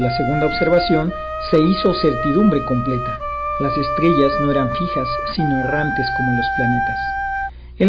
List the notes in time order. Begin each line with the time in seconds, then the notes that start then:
0.00 F5
1.07 D#5
3.19 D5
5.37 G5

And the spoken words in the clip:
la segunda observación se hizo certidumbre completa. Las estrellas no eran fijas, sino errantes como los planetas. En